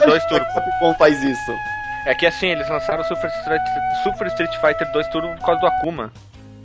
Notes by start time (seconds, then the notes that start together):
0.00 E5
0.47 F#5
0.97 G#5
2.46 E5
3.41 F#5
4.15 E5
5.38 F#5